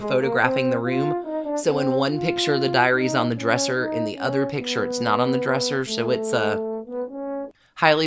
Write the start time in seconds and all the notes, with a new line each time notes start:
0.00 G#3
0.20 A#3
0.42 C4
0.82 F4
1.24 D#4
1.44 D4
1.66 C4
2.06 F4
2.92 D#4
3.34 C#4
3.74 D#4
4.13 C#4
4.58 B3
5.85 A3
6.86 B3
7.07 C#4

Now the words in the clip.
photographing the room. So, in one picture, the diary's on the dresser. In the other picture, it's not on the dresser. So, it's a highly